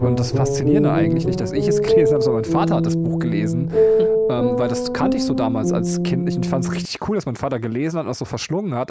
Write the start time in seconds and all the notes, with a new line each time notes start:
0.00 B2
0.33 C#3
0.63 D3
0.92 E3
1.24 F#3
1.55 G#3
1.85 A3
2.45 E3
3.73 A3
4.38 B3
5.00 C4
5.61 F3